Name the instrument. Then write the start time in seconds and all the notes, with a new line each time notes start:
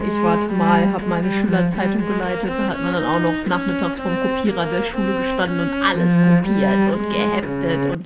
cello
0.00 G#3
0.49 G3
1.00 G#3
1.23 G3
1.49 F3
1.75 G3
1.99 G#3
2.23 A#3
2.47 C4
2.72 C#4
2.96 D#4
3.48 C#4
3.97 C4
4.48 A#3
4.93 C4
5.47 C#4
5.95 F3
6.43 G3
6.93 G#3
7.44 C#3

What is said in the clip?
ich warte mal, habe meine Schülerzeitung geleitet. Da hat man dann auch noch nachmittags vorm Kopierer der Schule gestanden und alles kopiert und geheftet und